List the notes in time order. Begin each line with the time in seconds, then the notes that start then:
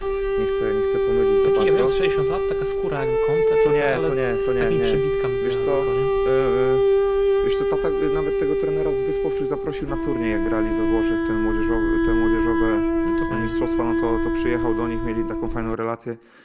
0.00 G4
2.96 A4
3.96 G4
9.86 E4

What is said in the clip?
Nie chcę, nie chcę pomylić Taki, za bardzo. ja wiem, 60 lat, taka skóra jakby kątę. To nie, to nie, to nie. Takimi nie. przebitkami. Wiesz co, nie? Yy, wiesz co, tata nawet tego trenera z Wyspowczych zaprosił na turniej, jak grali we Włoszech ten młodzieżowy, te młodzieżowe no mistrzostwa, no to, to przyjechał do nich, mieli taką fajną relację